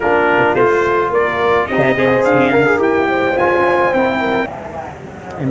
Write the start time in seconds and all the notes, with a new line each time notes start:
0.00 A#3 D4 F4 A#4
0.55 A3 F4 C5
1.09 A#3 A#4 D5
1.67 C4 D#4 G4 D#5
1.96 G#4 C5
2.24 D4 F5
2.51 A#4
2.66 G#4
2.77 E4 G4 G5
3.09 C5
3.36 F4 G#5
3.93 C4 E4 G5
4.19 A#4